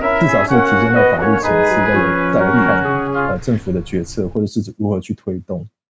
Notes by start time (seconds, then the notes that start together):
0.00 C#4 E4 A#4 E5
0.27 G#4
0.45 A#3 C#4 F#4 F#5
0.93 B3 D#5
1.21 A#3 C#4 C#5
1.41 G#3 D#4 G#4 B4
1.68 F#3
1.92 F3 C#4
2.38 F#3 F#4 A#4
2.84 C#3 G#4
3.13 F4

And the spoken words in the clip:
至少是提升到法律层次，再来再来看，呃，政府的决策或者是如何去推动。